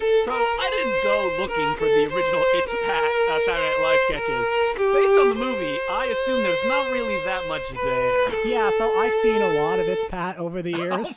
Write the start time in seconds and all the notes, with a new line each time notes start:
0.00 A4
0.30 A#4
0.59 C5
1.47 A#4
1.79 A4
2.09 C5
2.66 A#4
3.54 C5
4.16 A#4
4.77 G4
5.35 C5
7.75 B4
8.30 A4